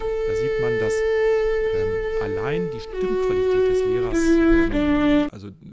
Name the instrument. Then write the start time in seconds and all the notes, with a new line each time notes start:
viola
0.00 A4
2.93 F#4
4.11 E4
4.72 D4